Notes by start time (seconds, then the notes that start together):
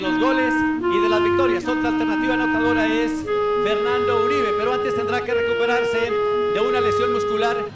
0.00 D#4
0.80 F4
1.61 D#4
3.24 G#4
5.27 A#4
6.06 G#4